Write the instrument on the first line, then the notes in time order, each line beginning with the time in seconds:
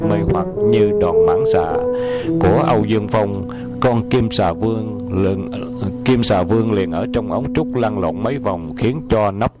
tuba
0.00 E3
0.27 F#3
0.55 G#3
1.10 A3
1.70 B3
2.23 E3
2.74 B3